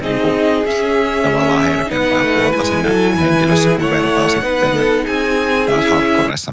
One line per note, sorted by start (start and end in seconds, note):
0.00 0.63 C4
0.00 0.64 D#4
0.00 1.90 G#4
0.00 0.65 D#5
0.65 1.90 C#4
0.65 1.86 C#4
0.65 1.91 E5
1.86 2.21 B3
1.86 2.49 D#4
1.86 2.82 B4
1.86 2.51 F#5
2.21 2.52 A3
2.51 2.85 G#3
2.51 4.41 E4
2.51 3.78 G#5
2.82 3.16 F#3
2.82 3.14 A4
3.16 3.80 E3
3.16 3.48 B4
3.49 3.80 G#4
3.79 4.42 A3
3.79 4.42 C#5
3.79 5.05 F#5
4.42 5.05 B3
4.42 5.68 D#4
4.42 4.73 B4
4.73 5.03 A4
5.03 5.70 C4
5.03 6.29 G#4
5.03 5.67 G#5
5.67 6.31 C#4
5.67 6.31 E4
5.67 6.30 E5